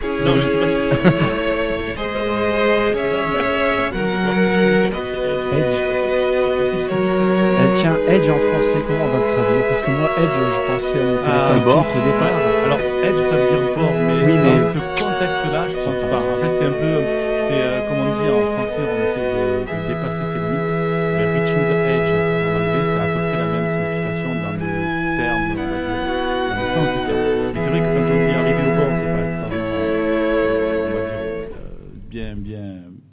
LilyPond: <<
  \new Staff \with { instrumentName = "violin" } { \time 4/4 \tempo 4 = 61 cis''2 dis''4 e''4 | fis''4 dis''2 cis''4 | b'4 e''2 dis''4 | e''4 dis''4 e''4 fis''4 |
dis''1 | e''1~ | e''4 gis''4 fis''2 | e''2 cis''2 | }
  \new Staff \with { instrumentName = "violin" } { \time 4/4 gis'4 cis''4 c''4 cis''4 | ais'4 b'2 ais'4 | gis'4 b'4 cis''4 b'4~ | b'2. cis''4 |
b'1~ | b'1~ | b'2~ b'8 fis'8 b'8 a'8 | gis'2 e'2 | }
  \new Staff \with { instrumentName = "viola" } { \time 4/4 e'2 gis'2 | ais'4 fis'2. | dis'4 gis'4 fis'2 | gis'4 fis'4 gis'4 fis'4~ |
fis'2 gis'4 a'8 fis'8 | gis'1~ | gis'4 e'2 dis'4 | b2 a2 | }
  \new Staff \with { instrumentName = "cello" } { \time 4/4 cis'4 a4 gis4 cis'4 | fis4 b2 fis4 | gis2 ais4 b4 | gis8 a8 b4 e4 ais4 |
b4 a4 gis4 b4 | e1~ | e2 b4 b,4 | e2 a2 | }
>>